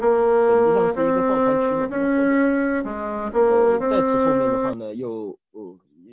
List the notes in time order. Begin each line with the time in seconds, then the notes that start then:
0.00 A#3
0.95 C4
1.90 C#4
2.84 G#3
3.33 A#3
3.79 C4